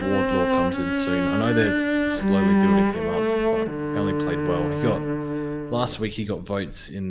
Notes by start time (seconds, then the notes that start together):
0.00 C4
0.72 C#4
1.44 D4
2.21 G3
2.94 A3
3.66 D3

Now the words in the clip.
Wardlaw comes in soon. I know they're slowly building him up, but apparently played well. He got last week. He got votes in